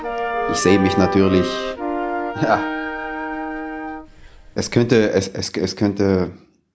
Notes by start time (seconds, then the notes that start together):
0.00 A#3 A#4 D5 F5
0.33 G#4
0.61 B3 G4 G5
1.18 C4 C5 D#5
1.76 D4 F4 A#4 F5
2.33 D#4 G5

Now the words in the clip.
ich sehe mich natürlich ja, es könnte, es, es, es könnte,